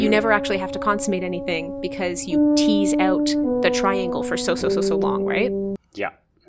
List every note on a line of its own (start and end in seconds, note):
0.00 2.30 C#4
2.30 3.44 D4
3.44 4.59 B3
4.61 5.76 G3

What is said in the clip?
you never hmm. actually have to consummate anything because you tease out the triangle for so, so, so, so long, right? Yeah.